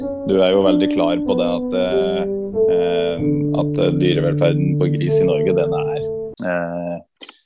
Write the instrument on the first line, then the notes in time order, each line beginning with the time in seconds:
tuba
0.00 C#4
0.63 D4
1.25 B3
1.89 G3
2.53 A3
3.18 D3
5.06 A3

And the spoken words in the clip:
du, er jo veldig klar på det at Eh, at dyrevelferden på gris i Norge, den er, eh,